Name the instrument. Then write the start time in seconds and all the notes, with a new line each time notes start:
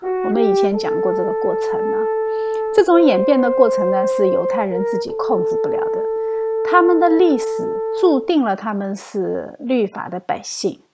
horn
0.02 F#4
0.33 G4
0.73 A4
2.90 C5
4.71 A#4
5.08 A4